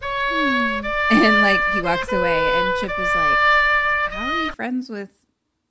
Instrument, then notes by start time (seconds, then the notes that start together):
oboe
0.01 C#5
0.82 D5
1.83 C5
2.07 B4
2.87 D5
4.10 D#5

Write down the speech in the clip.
Hmm. And like he walks away, and Chip is like, "How are you friends with